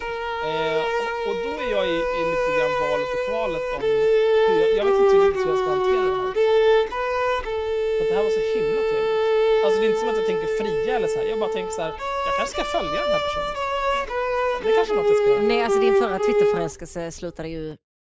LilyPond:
\new Staff \with { instrumentName = "violin" } { \time 4/4 \tempo 4 = 115 ais'2. b'4~ | b'2.~ b'16 a'8.~ | a'4~ a'16 g'4 fis'4.~ fis'16~ | fis'16 a'4 b'4 a'4.~ a'16~ |
a'1~ | a'2. cis''4 | d''2 cis''4 b'4 | a'8 gis'4. g'4 gis'4 | }